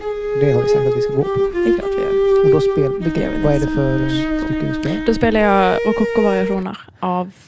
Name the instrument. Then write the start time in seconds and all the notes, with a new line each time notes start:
viola
0.00 G#4
1.21 G4
1.53 F4
1.81 G4
3.00 D#4
5.39 A#4